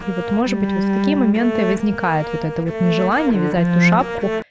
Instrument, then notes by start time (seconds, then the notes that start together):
cello
0.00 A#3
0.46 G3
1.36 A3
1.78 A#3
2.68 A3
3.12 A#3
3.33 D3
3.56 F3
4.00 A#3
4.21 A3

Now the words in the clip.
И вот, может быть, вот в такие моменты возникает вот это вот нежелание вязать ту шапку,